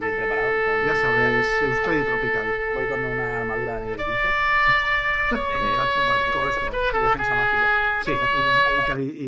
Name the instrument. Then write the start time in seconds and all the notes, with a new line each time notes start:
oboe
0.01 A4
3.98 D5
5.34 C#5
6.72 B4
6.92 A4
7.18 G#4
8.05 C#5